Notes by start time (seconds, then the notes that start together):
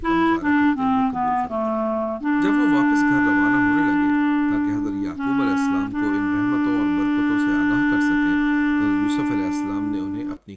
0.02 E4
0.40 D4
0.75 C4
1.11 B3
1.48 A3
2.20 D4
5.15 C#4
5.91 D4